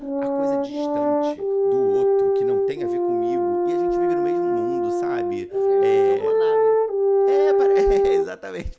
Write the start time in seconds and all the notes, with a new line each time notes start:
0.00 C#4
0.68 D4
1.38 G4
2.75 F4
5.51 G4
6.19 A4
6.88 G4